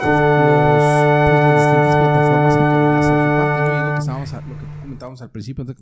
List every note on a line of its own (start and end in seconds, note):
0.00 4.07 D3
0.00 4.07 D4
0.00 4.05 A4
0.00 4.04 F#5